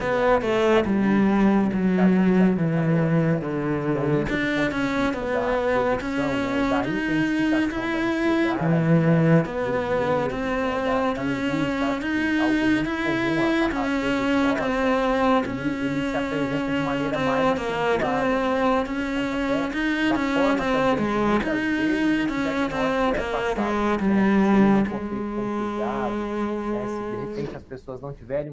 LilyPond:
\new Staff \with { instrumentName = "cello" } { \time 4/4 \tempo 4 = 70 b8 a8 g4 fis4 e4 | d4 d'8 cis'8 b4 cis'4 | dis'4 e'4 e4 b4 | c'4 cis'4 dis'4 e'4 |
cis'4 c'4 cis'2 | c'8 ais8 c'4 cis'4 dis'8 cis'8 | c'8 gis8 dis'4 cis'8 c'8 ais8 gis8 | g4 gis2. | }